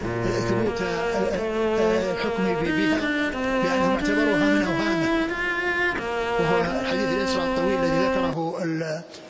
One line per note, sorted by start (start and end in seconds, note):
0.02 0.65 A#2
0.65 1.32 A#3
1.36 2.01 A3
2.01 2.65 A#3
2.65 2.98 D#4
2.99 3.32 D4
3.32 3.99 C4
4.00 4.65 D4
4.65 5.29 E4
5.29 5.96 F4
5.98 6.65 A#3
6.65 8.32 C4